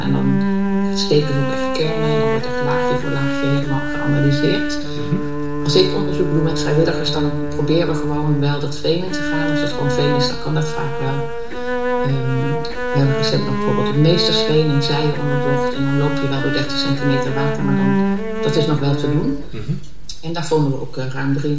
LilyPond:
\new Staff \with { instrumentName = "cello" } { \time 4/4 \tempo 4 = 99 g2 c'4 a4 | b4 cis'4 d'2 | d1~ | d2. d'4 |
b4 ais2 b4 | ais4 b8 a8 gis4 a4 | ais4 b4 cis'4 d'8 cis'8 | b8 a8 g4 a4 d4 | }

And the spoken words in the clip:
En dan steken ze ook echt kernen. En dan wordt echt laagje voor laagje helemaal geanalyseerd. Mm -hmm. Als ik onderzoek doe met vrijwilligers, dan proberen we gewoon wel dat veen in te gaan. Als het gewoon veen is, dan kan dat vaak wel. Um, we hebben recent nog bijvoorbeeld het meestersveen in Zijen onderzocht. En dan loop je wel door 30 centimeter water, maar dan, dat is nog wel te doen. Mm -hmm. En daar vonden we ook uh, ruim